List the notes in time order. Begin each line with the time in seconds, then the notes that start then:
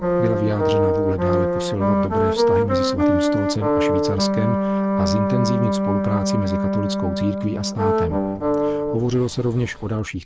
0.00 F3
0.56 D#3
1.17 F3
1.78 G3
2.09 A3
2.35 A#3
2.68 C4
2.96 D4
3.59 D3
4.16 G3
7.76 A3
8.10 G2
8.39 D3